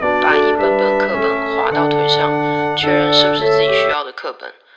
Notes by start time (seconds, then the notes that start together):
0.00 B3 D4 F#4 D5
0.31 A3
0.57 G3 B4 E5
1.10 A3 C#4 A4
1.70 D3 D4 F#5
2.82 D4 A4 D5
3.37 A3 C#5 E5
3.67 G4